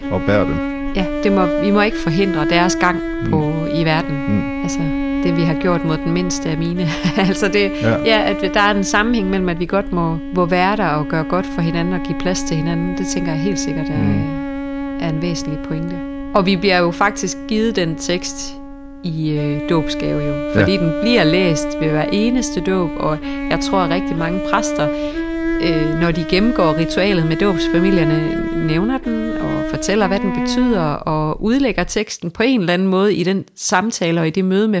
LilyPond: \new Staff \with { instrumentName = "viola" } { \time 4/4 \tempo 4 = 62 cis'4 d'4 e'4. d'8 | cis'2. d'4~ | d'2 cis'2~ | cis'1~ |
cis'1 | d'1 | cis'4 d'4 e'4 dis'4 | e'2 dis'4 b4 | }